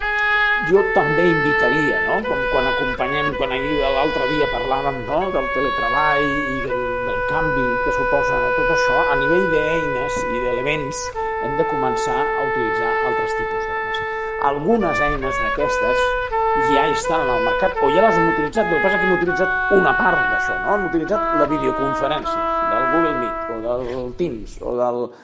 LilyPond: \new Staff \with { instrumentName = "oboe" } { \time 4/4 \tempo 4 = 81 gis'4 a'2 b'4 | cis''8 b'2~ b'8 cis''4~ | cis''4 b'2.~ | b'2. a'4~ |
a'1 | d''8 cis''8 b'4 a'4 b'4 | a'4 gis'4 fis'2~ | fis'8 e'8 dis'4 e'2 | }